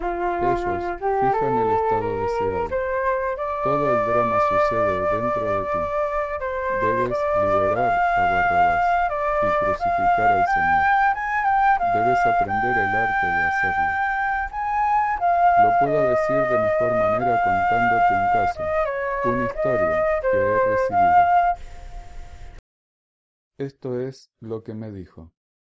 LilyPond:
\new Staff \with { instrumentName = "flute" } { \time 4/4 \tempo 4 = 89 f'4. g'8 a'4 ais'4 | c''4 d''2.~ | d''4. c''4 d''4 f''8~ | f''4. d''4 f''4 g''8~ |
g''8 gis''8 g''8 f''4 g''4.~ | g''4. gis''4 f''4 dis''8~ | dis''4. f''2 dis''8 | cis''4 dis''4 c''4 f''4 | }